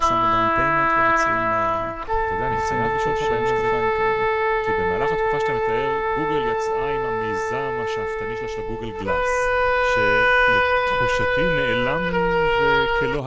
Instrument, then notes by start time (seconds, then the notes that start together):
oboe
0.00 E4
2.08 A4
9.05 B4
12.12 A#4